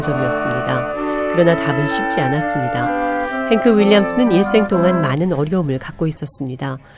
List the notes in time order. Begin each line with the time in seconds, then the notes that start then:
0.00 D3 A3 F#4 D5
0.93 D4 F#4 A4
1.40 C#4 E4 E5
1.90 G5
2.34 D4 F5
2.83 B3 G4
3.29 C4 E5
3.76 F3 A4 D5
4.23 G3 B3 G4
4.44 F4
4.68 C3 G3 E4 C5